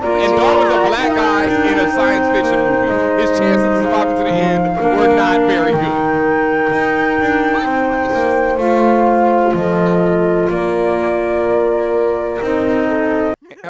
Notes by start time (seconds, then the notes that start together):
0.00 A#3 F4 D5 A#5
0.96 D#4 A#4 G5
1.47 D4
1.93 C4 C5
2.40 A#3
2.87 G#3 D#5
3.35 G3
3.80 G#3 F5
4.29 F3
4.78 A#3 D4 A#4
5.71 D#3 D#4 G5
6.71 D#4
7.20 D4
7.61 C4 C5
8.13 A#3
8.57 A3 F4 F5
9.53 F3 A4 D#5
10.49 A#3 A#4 D5
12.41 C4 D#4 D#5
12.88 A4